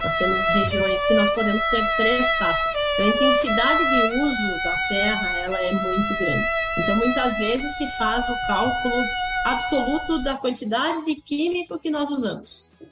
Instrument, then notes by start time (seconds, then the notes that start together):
violin
0.00 E5
0.71 D5
1.36 E5
2.74 D5
3.46 E5
4.10 F#5
5.50 E5
7.58 F#5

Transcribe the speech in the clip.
Nós temos regiões que nós podemos ter três safras. Então, a intensidade de uso da terra, ela é muito grande. Então, muitas vezes se faz o cálculo absoluto da quantidade de químico que nós usamos.